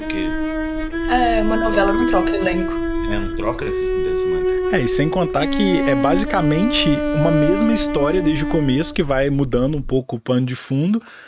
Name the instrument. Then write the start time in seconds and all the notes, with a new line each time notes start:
viola
0.00 D#4
0.91 E4
3.59 F#4
5.37 C#4
6.24 D4